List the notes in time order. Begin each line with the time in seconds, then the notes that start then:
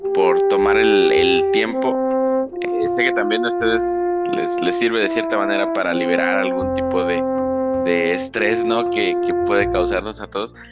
0.00 G4
1.65 C4
2.51 F4
4.98 E4
5.81 C4
8.34 F4